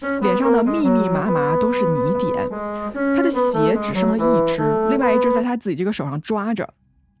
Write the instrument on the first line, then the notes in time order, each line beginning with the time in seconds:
bassoon
0.02 C#4
0.21 B3
0.42 A#3
0.65 G#3
0.83 F#3
1.25 B3
2.49 G#3
2.93 C#4
3.33 B3
3.52 A3
3.73 G#3
3.94 F#3
4.18 E3
4.57 A3
4.99 B3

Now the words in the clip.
脸上的密密麻麻都是泥点。她的鞋只剩了一只，另外一只在她自己这个手上抓着。